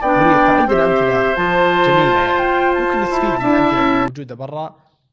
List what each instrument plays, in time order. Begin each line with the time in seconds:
0.00 bassoon B3, clarinet D4, oboe D5, flute G5
0.66 bassoon C4, clarinet G4, oboe C5, flute E5
1.36 bassoon F3, clarinet F4, flute A5
2.05 bassoon F4
2.38 flute G5
2.74 flute A5
3.10 bassoon E4
3.39 bassoon D4, clarinet E4, oboe E5
3.74 bassoon C#4